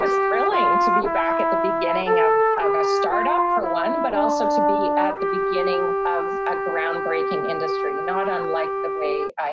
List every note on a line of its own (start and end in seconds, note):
0.00 0.51 G4
0.52 1.03 F4
1.04 2.05 E4
2.05 2.57 A4
2.59 3.10 G4
3.10 3.62 F4
3.62 4.11 E4
4.11 5.15 D4
5.16 9.30 G4